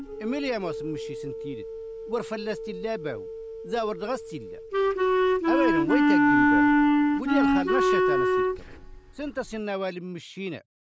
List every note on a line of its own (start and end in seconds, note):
0.00 4.71 A4
4.71 4.94 G4
4.95 5.40 F#4
5.40 5.85 E4
5.86 7.21 D4
7.22 7.64 C#4
7.64 8.55 F#4